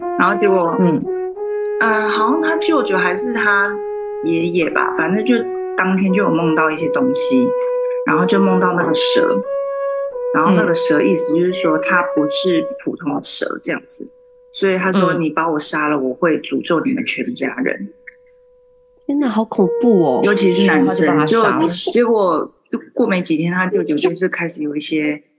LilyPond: \new Staff \with { instrumentName = "horn" } { \time 4/4 \tempo 4 = 89 f'4 ais'8 fis'8 gis'2~ | gis'2. fis'4~ | fis'4 b'8 ais'8 b'2 | ais'4 b'4 cis''4 b'4~ |
b'4 cis''2 b'4~ | b'1~ | b'1~ | b'4 ais'2. | }